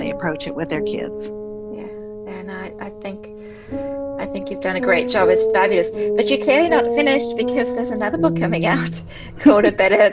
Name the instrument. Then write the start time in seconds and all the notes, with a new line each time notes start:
tuba
0.00 C#4
0.73 G#3
3.70 C#4
4.79 B3
5.18 A3
5.93 G#3
6.67 A#3
7.40 B3
8.15 E3